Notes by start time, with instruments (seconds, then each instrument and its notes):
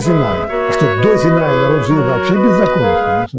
0.00 bassoon G#3, clarinet G#4, oboe B4, flute E5
0.48 bassoon A#3, clarinet F#4, oboe C#5
0.95 bassoon B3, flute D#5
1.18 oboe B4
1.40 bassoon E3, clarinet G#4, flute C#5
1.88 bassoon F#3, clarinet F#4, oboe A#4
2.33 bassoon B3, oboe B4, flute D#5
2.79 bassoon A#3, clarinet G#4, flute F5
3.00 bassoon G#3